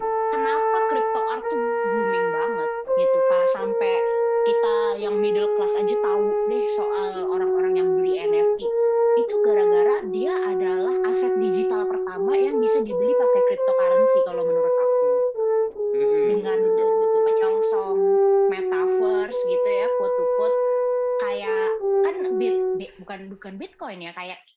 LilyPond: \new Staff \with { instrumentName = "horn" } { \time 4/4 \tempo 4 = 84 a'2 ais'2 | c''4 ais'2 gis'4~ | gis'2 fis'4. gis'8 | ais'4 gis'4 fis'2~ |
fis'4 g'8 a'8 b'4 c''4 | b'4. a'8 gis'4 a'4~ | a'4 g'4 fis'4 b'4~ | b'2 a'8 g'8 fis'4 | }